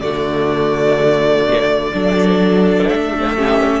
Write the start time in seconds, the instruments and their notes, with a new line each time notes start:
0.00 cello D3, viola A3, violin F#4 D5
1.92 cello F#3, viola D4, violin A4
2.88 cello A3, violin E5
3.34 viola C#4, violin G4